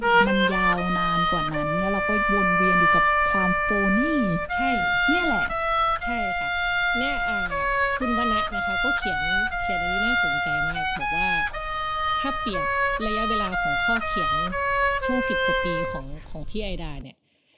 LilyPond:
\new Staff \with { instrumentName = "oboe" } { \time 4/4 \tempo 4 = 120 ais'8 c''8 d''8 dis''4. d''4~ | d''1~ | d''4 f''2 e''4 | f''2. cis''4 |
dis''4 f''4 fis''4 f''4~ | f''4. fis''8 gis''4 dis''4~ | dis''4 cis''4 dis''4 f''4 | dis''4 cis''4 c''2 | }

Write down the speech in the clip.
มันยาวนานกว่านั้น แล้วเราก็วนเวียนอยู่กับความโฟนี่ใช่เนี่ยแหละใช่ค่ะเนี่ยอ่าคุณวณะนะคะ ก็เขียนเขียนอันนี้น่าสนใจมาก บอกว่าถ้าเปรียบระยะเวลาของข้อเขียนช่วงสิบกว่าปีของของพี่ไอดาเนี่ย